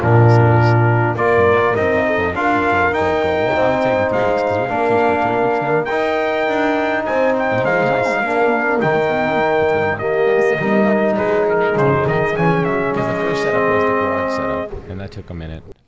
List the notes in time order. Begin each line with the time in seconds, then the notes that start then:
0.00 A#2 D4 F4 A#4
1.15 A#3 F4 A#4 D5
1.75 C4 D#4 D#5
2.06 A4
2.34 D4 F4 A#4 F5
2.91 D#4 G5
3.53 C4 C5
4.12 G#3 F5
4.68 A#3 D4 A#4
5.85 D#4 G5
6.47 D4
7.05 C4 C5 G#5
7.38 G5
7.64 G#3 F5
8.19 A#3 D4 A#4
8.80 D#3 D#4 G5
9.98 A#3 G4 D#5
10.58 G3 D#4 A#4
11.16 G#3 G#4 B4
11.49 A#4
11.75 C#3 C5
12.07 D#3 D#5
12.35 E3 C#4 G#5
12.64 F#3 E5
12.94 G#3 D#5
13.50 C4